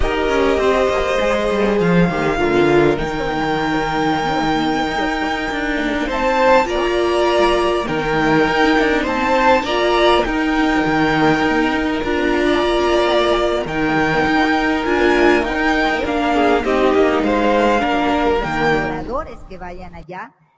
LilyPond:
<<
  \new Staff \with { instrumentName = "violin" } { \time 4/4 \tempo 4 = 101 dis''2. f''4~ | f''4 g''2.~ | g''2~ g''16 a''4 ais''8.~ | ais''4~ ais''16 g''2 a''8.~ |
a''16 ais''4 g''2~ g''8.~ | g''16 ais''2~ ais''8. g''4~ | g''4 gis''4 g''4 f''4 | dis''4 f''2 g''4 | }
  \new Staff \with { instrumentName = "violin" } { \time 4/4 ais'4 c''2. | ais'1~ | ais'2~ ais'16 c''4 d''8.~ | d''4~ d''16 ais'2 c''8.~ |
c''16 d''4 ais'2~ ais'8.~ | ais'4 d''2 ais'4~ | ais'2.~ ais'8 gis'8 | g'4 c''4 ais'2 | }
  \new Staff \with { instrumentName = "viola" } { \time 4/4 g'2 gis'4. g'8 | f'4 dis'2.~ | dis'2.~ dis'16 f'8.~ | f'4~ f'16 dis'2~ dis'8.~ |
dis'16 f'4 dis'2~ dis'8.~ | dis'16 f'2~ f'8. dis'4~ | dis'4 f'4 dis'4 d'4 | dis'2 d'4 ais4 | }
  \new Staff \with { instrumentName = "cello" } { \time 4/4 dis'8 cis'8 c'8 ais8 gis8 g8 f8 dis8 | d4 dis2.~ | dis16 dis'4 d'4 c'4 ais8.~ | ais4~ ais16 dis4 dis'8 d'8 c'8.~ |
c'16 ais4 dis'4 dis4 dis'8.~ | dis'16 d'4 ais4.~ ais16 dis4 | dis'4 d'4 dis'4 ais4 | c'8 ais8 gis4 ais4 dis4 | }
>>